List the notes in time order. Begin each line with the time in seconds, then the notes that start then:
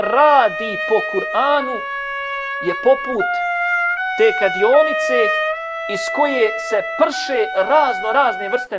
0.01 D#5
1.58 C#5
3.18 F5
3.96 F#5
4.73 D#5
5.53 E5
7.11 F#5